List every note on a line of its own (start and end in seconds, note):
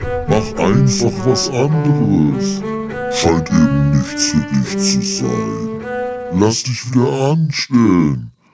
0.02 0.27 B3
0.27 0.56 A3
0.59 1.17 G3
1.17 1.73 F#3
1.73 2.31 D3
2.32 2.61 G3
2.61 2.90 A3
2.92 3.50 B3
3.50 4.07 C#4
4.07 4.65 D4
4.67 5.23 G3
5.23 5.81 A3
5.81 6.40 B3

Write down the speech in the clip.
Mach einfach was anderes. Scheint eben nichts für dich zu sein. Lass dich wieder anstellen.